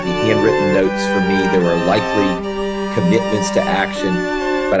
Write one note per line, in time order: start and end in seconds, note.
0.00 0.81 D3
0.00 0.79 F#4
0.00 0.43 D5
0.00 0.80 A5
0.43 0.82 C5
0.81 1.60 G3
0.81 3.97 G4
0.81 1.21 B4
0.81 1.60 G5
1.21 1.61 A#4
1.60 2.37 C4
1.60 2.42 D#5
1.60 2.39 A5
2.37 3.95 G3
2.37 4.38 D5
2.43 3.94 A#5
3.94 4.76 D4
3.94 4.75 F#4
3.94 4.73 A5
4.38 4.76 C5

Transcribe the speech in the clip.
be handwritten notes for me. There were likely commitments to action, but